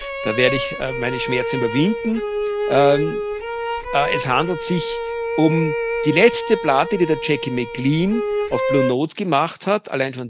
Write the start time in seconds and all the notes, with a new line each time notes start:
0.00 C#5
0.85 A#4
2.15 G#4
3.40 A#4
3.84 B4
4.26 A#4
8.10 G#4
8.51 C5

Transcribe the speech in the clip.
da werde ich äh, meine Schmerzen überwinden. Ähm, äh, es handelt sich um die letzte Platte, die der Jackie McLean auf Blue Note gemacht hat, allein schon